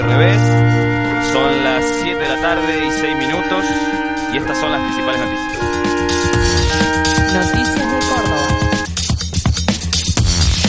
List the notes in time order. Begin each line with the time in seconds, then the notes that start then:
0.00 A#2 D4 A#4 F5
1.12 A#3
2.18 D#4 G5
3.31 D4
4.44 C4 C5 G#5
5.56 D4 F4 A#4
6.66 D#4 G5
7.77 G#3 C5 G#5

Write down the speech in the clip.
Revés. Son las 7 de la tarde y 6 minutos y estas son las principales noticias. Noticias de Córdoba.